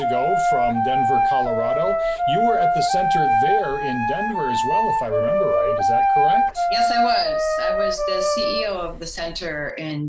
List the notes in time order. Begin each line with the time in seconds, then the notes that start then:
0.00 F5
0.73 G5
1.44 E5
2.17 F5
2.88 G5
3.60 G#5
4.33 A5
5.09 D5
5.78 G5
6.55 F5
7.24 D#5
7.96 D5